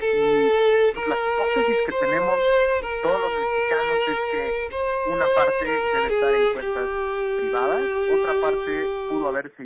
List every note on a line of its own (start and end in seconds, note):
0.00 0.94 A4
0.94 1.88 A#4
1.90 2.81 C5
2.81 4.69 A#4
4.71 5.65 C5
5.65 6.09 A#4
6.09 6.56 G#4
6.61 9.37 G4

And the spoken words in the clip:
y pues las hipótesis que tenemos todos los mexicanos es que una parte debe estar en cuentas privadas, otra parte pudo haberse